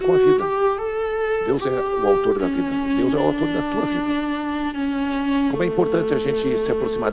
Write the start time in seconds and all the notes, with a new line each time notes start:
0.00 F#4
0.39 G4
0.78 A4
1.59 G4
2.39 C#4
3.16 D4
4.74 C#4
5.53 A3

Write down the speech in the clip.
com a vida. Deus é o autor da vida. Deus é o autor da tua vida. Como é importante a gente se aproximar